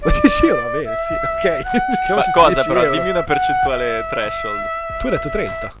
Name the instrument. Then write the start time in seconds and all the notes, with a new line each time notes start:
flute
0.01 D5
0.83 E5
1.63 F#5
2.44 E5
3.27 F#5
3.68 E5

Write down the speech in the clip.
Ma 10 euro va bene, sì, ok. Ma cosa 10 però? euro. Dimmi una percentuale threshold. Tu hai detto 30.